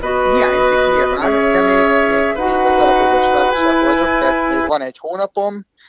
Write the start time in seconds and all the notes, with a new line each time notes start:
0.00 B3 F#4 B4 D#5
1.16 C#4 G#4 C#5 E5
2.34 D#4 F#4 B4 F#5
3.51 E4 G#5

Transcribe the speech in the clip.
hiányzik nyilván, de még, még, még az alapozás fázisában vagyok, tehát még van egy hónapom